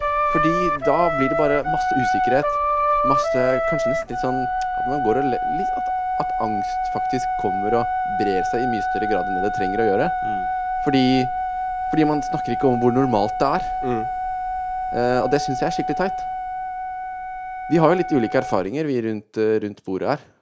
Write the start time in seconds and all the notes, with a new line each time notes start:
0.00 D5
0.81 E5
1.62 F#5
2.42 D5
3.23 E5
4.04 F#5